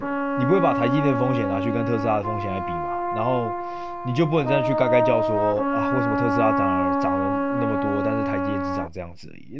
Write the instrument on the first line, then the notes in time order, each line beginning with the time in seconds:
trombone
0.01 C#4
2.22 F4
4.44 D#4
5.55 C#4